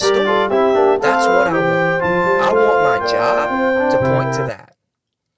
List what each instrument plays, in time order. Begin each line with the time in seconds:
0.00 tuba G3, trombone G4, horn A#4, clarinet D5
0.25 trombone F4, horn A4
0.49 tuba C4, trombone E4, horn G4, clarinet E5
0.73 tuba A#3, trombone D4
0.99 tuba A3, trombone C4, horn A4, clarinet F5
1.24 horn B4
1.46 tuba E3, horn C5, clarinet G5
1.52 trombone G4
1.99 tuba F3, trombone F4, clarinet A5
2.24 tuba G3
2.51 tuba A3, clarinet F5
2.99 tuba A#3, horn D5, clarinet G5
3.49 tuba C4, horn C5
3.78 trombone D4
3.99 tuba C3, trombone E4
4.23 horn A#4